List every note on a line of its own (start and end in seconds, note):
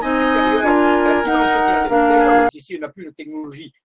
0.00 0.62 C4
0.00 0.62 D#4
0.00 0.63 D#5
0.00 1.25 G#5
0.62 1.24 D4
0.62 1.24 F4
0.62 2.18 A#4
1.25 1.87 D#4
1.25 1.88 D#4
1.25 1.87 F#5
1.88 2.49 A#3
1.88 2.49 D4
1.88 2.49 F5
2.18 2.49 G#4